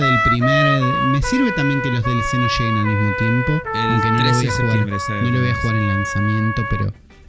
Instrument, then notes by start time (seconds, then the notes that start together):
trumpet
0.00 E5
0.41 D#5
0.79 C#5
1.22 B4
2.03 C#5
2.83 B4
3.65 A4
4.47 B4
4.90 C#5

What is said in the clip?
del primer. Me sirve también que los DLC no lleguen al mismo tiempo. El aunque no lo 13 voy a jugar. No lo voy a jugar en lanzamiento, pero.